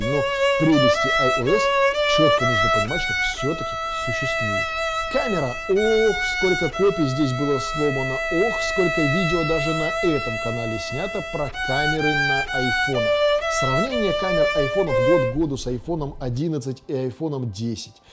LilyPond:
\new Staff \with { instrumentName = "violin" } { \time 4/4 \tempo 4 = 125 cis''4. d''8 e''4 cis''4 | d''4 e''4 fis''4 e''4~ | e''1 | fis''2 e''2~ |
e''1~ | e''1 | fis''4 g''4 fis''4 d''4 | e''4 d''2 c''4 | }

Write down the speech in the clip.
Но прелести iOS четко нужно понимать, что все-таки существуют. Камера. Ох, сколько копий здесь было сломано. Ох, сколько видео даже на этом канале снято про камеры на айфонах. Сравнение камер айфонов год году с айфоном 11 и айфоном 10.